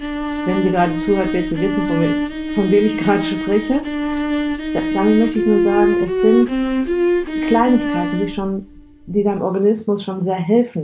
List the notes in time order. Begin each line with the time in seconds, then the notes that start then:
0.00 D4
0.77 D#4
1.56 D4
2.30 D#4
3.84 D4
4.58 D#4
5.35 F4
6.07 F#4
6.47 C4
6.86 F4
7.26 D#4
7.63 D4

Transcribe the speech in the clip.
Wenn sie gerade zuhört, wird sie wissen, von, wem, von wem ich gerade spreche. Da, damit möchte ich nur sagen, es sind Kleinigkeiten, die schon, die deinem Organismus schon sehr helfen.